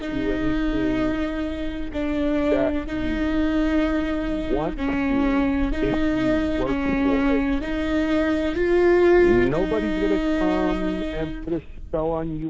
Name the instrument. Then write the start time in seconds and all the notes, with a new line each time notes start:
viola
0.00 D#4
1.93 D4
2.87 D#4
4.76 C#4
5.71 D#4
6.66 C#4
7.61 D#4
8.55 F4
9.52 D#4